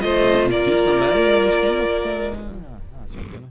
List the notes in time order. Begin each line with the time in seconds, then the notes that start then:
0.00 A3 F4 C5 D#5
0.49 A#3 A#4 D5